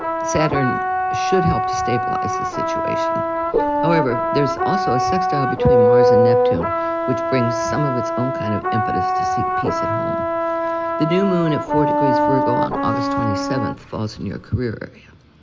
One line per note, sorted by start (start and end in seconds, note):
0.00 0.51 E4
0.53 2.52 F#4
2.52 3.54 E4
3.56 4.07 D4
4.08 4.58 E4
4.58 5.57 F#4
5.57 6.59 B3
6.61 8.63 E4
8.63 9.65 F#4
9.67 11.67 E4
11.67 12.69 D4
12.74 13.76 C#4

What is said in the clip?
Saturn should help to stabilize the situation. However, there's also a sextile between Mars and Neptune, which brings some of its own kind of impetus to seek peace at home. The new moon at 4 degrees Virgo on August 27th falls in your career area.